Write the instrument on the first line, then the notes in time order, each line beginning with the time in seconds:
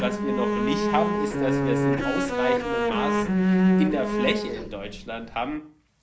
cello
0.00 G#3
1.33 C#3
2.00 C#4
2.29 B3
2.60 A#3
2.93 G#3
3.27 F#3
3.90 G#3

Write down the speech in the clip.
Was wir noch nicht haben, ist, dass wir es in ausreichendem Maß in der Fläche in Deutschland haben,